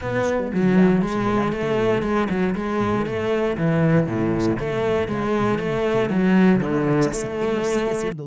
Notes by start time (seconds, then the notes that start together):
0.01 B3
0.53 F#3
1.02 G#3
1.52 A3
2.02 G#3
2.29 F#3
2.55 G#3
3.05 A3
3.57 E3
4.07 A2
4.59 A3
5.08 G#3
5.58 A3
6.09 F#3
6.61 D3
7.12 A3